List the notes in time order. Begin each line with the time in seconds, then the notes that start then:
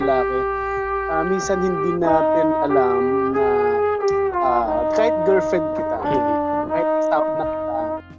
0.00 G4
2.05 D#4
2.69 G4
3.33 G#4
3.99 G4
4.32 F4
4.65 D#4
6.02 D4
6.67 D#4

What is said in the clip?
lalaki, ah, minsan hindi natin alam na ah, kahit girlfriend kita, Mm. kahit asawa na kita,